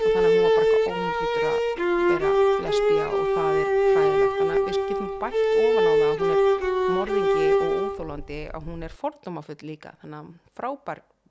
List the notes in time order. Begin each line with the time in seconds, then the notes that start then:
0.00 A4
0.88 A#4
1.78 F4
2.20 G4
2.67 G#4
3.10 G4
5.30 A4
6.18 G4
6.61 F#4
7.08 G4